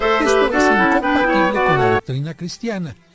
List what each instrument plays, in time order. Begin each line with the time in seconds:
0.00 bassoon A3, clarinet A4, oboe C5, flute E5
0.23 clarinet G4, oboe B4
0.50 bassoon D4, clarinet F#4, oboe A4, flute F#5
0.76 bassoon C#4, clarinet E4
1.00 bassoon B3, clarinet D4, oboe B4, flute G5
1.23 clarinet E4, oboe C#5
1.52 clarinet F#4, oboe D5, flute F#5
1.76 bassoon A3, oboe C#5